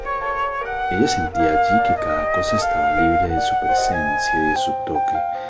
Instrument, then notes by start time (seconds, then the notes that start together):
flute
0.04 C#5
0.64 F#5
1.32 F5
1.96 D#5
2.61 F5
3.27 F#5
3.92 G#5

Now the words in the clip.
Ella sentía allí que cada cosa estaba libre de su presencia y de su toque.